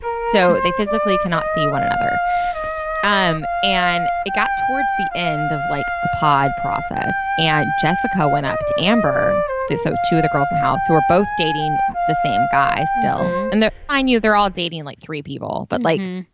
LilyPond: \new Staff \with { instrumentName = "flute" } { \time 4/4 \tempo 4 = 141 ais'4 c''4 d''4 dis''4 | f''2 dis''2 | f''2 g''2 | f''1~ |
f''16 g''2. f''8 dis''16~ | dis''16 d''8 dis''8 d''4 c''8 ais'8 f''8.~ | f''4~ f''16 g''4 gis''4 g''8. | f''2 g''4 c''4 | }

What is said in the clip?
So they physically cannot see one another. Um, and it got towards the end of like the pod process, and Jessica went up to Amber, so two of the girls in the house who are both dating the same guy still, Mhm. and they're mind you, they're all dating like three people, but like Mhm.